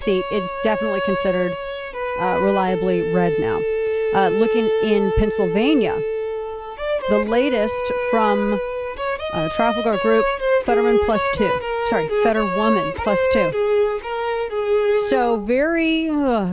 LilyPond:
\new Staff \with { instrumentName = "violin" } { \time 4/4 \tempo 4 = 124 cis''1 | b'4. a'2~ a'8~ | a'1~ | a'2 d''8 c''8 b'4~ |
b'2~ b'8 cis''8 dis''4~ | dis''8 cis''4 c''8 gis'4 cis''8 b'8 | ais'4 gis'8 cis''4~ cis''16 ais'16 c''4 | gis'4 ais'4 gis'2 | }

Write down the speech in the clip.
seat. It's definitely considered uh, reliably red now. Uh, looking in Pennsylvania, the latest from uh, Trafalgar Group, Fetterman plus two. Sorry, Fetterwoman plus two. So very, ugh,